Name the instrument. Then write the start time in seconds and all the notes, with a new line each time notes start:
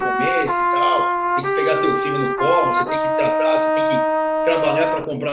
trombone
0.00 F#4
0.47 F4
1.43 G4
2.38 F4
2.86 D#4